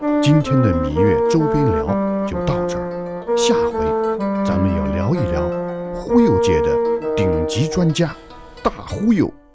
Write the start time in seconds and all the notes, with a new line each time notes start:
0.00 D4
0.43 C4
0.94 A#3
1.37 A3
1.85 G3
2.31 F3
3.26 A#3
3.71 A3
4.17 G3
5.12 F3
6.07 A#3
6.99 D#3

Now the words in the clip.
今天的芈月周边聊就到这儿，下回咱们要聊一聊忽悠界的顶级专家大忽悠